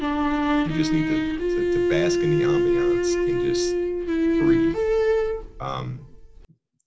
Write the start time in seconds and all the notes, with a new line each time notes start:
0.00 D4
0.70 D#4
1.39 F4
4.07 E4
4.73 A4